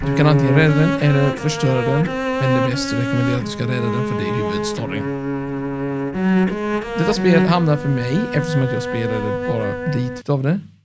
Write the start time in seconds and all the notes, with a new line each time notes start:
0.01 C#3
0.67 C#4
1.02 C4
1.37 A#3
2.06 C4
2.71 C#4
3.41 G#3
4.79 C#3
6.13 F#3
6.50 G#3
6.82 A#3
7.16 F#3
7.50 B3